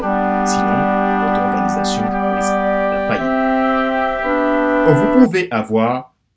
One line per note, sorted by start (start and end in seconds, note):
0.00 3.17 G3
0.00 3.16 B3
0.00 2.11 D4
0.00 2.12 G4
2.11 5.26 G4
2.11 3.17 D5
3.16 4.21 C4
3.16 5.26 E5
4.21 5.26 B3
4.21 5.26 D4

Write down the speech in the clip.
Sinon, votre organisation risque la faillite. Vous pouvez avoir